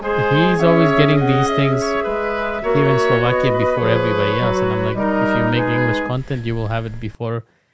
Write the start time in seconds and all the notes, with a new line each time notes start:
0.00 G#3 G#4 C5 G#5
0.57 C#4 C#5 E5
1.16 D#5 F#5
1.47 E5
1.80 C#5
2.03 G#3 B4
2.62 A#3 F#4 C#5
3.23 B3 D#5
3.53 B4
3.77 F3 G#4 C#5
4.39 F#3 F#4
4.93 G3 D#4 A#4 D#5
5.53 G#3 G#4 B4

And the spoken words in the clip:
he's always getting these things here in Slovakia before everybody else and I'm like if you make English content you will have it before